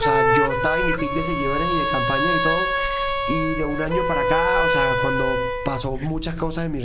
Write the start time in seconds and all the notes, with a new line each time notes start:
0.00 A4
0.48 B4
0.97 C#5
3.89 B4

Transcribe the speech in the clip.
sea, yo estaba en mi pick de seguidores y de campañas y todo. Y de un año para acá, o sea, cuando pasó muchas cosas en mis